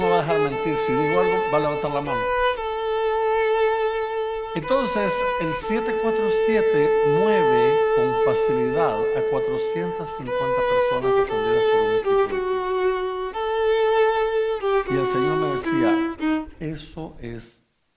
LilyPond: \new Staff \with { instrumentName = "violin" } { \time 4/4 \tempo 4 = 117 a'8 gis'8 a'2. | b'4 a'2.~ | a'4 b'2 a'4~ | a'1~ |
a'1 | b'4. g'8 a'4. g'8 | fis'2 a'2~ | a'8 g'8 fis'4. e'4 dis'8 | }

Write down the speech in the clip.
me va a dejar mentir. Si digo algo, va a levantar la mano. Entonces, el 747 mueve con facilidad a 450 personas atendidas por un equipo de 15. Y el Señor me decía, eso es